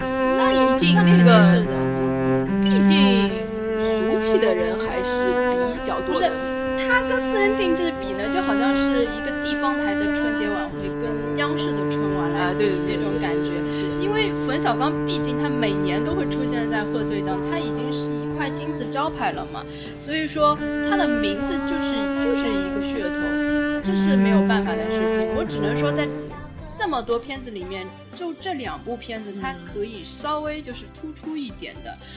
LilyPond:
\new Staff \with { instrumentName = "cello" } { \time 4/4 \tempo 4 = 73 c'4 f4 c4 g4 | a2 b4 c'4~ | c'2 cis'4 d'4~ | d'4 d2.~ |
d1~ | d1~ | d4 d'4 cis'2 | d'4 g4 a4 d4 | }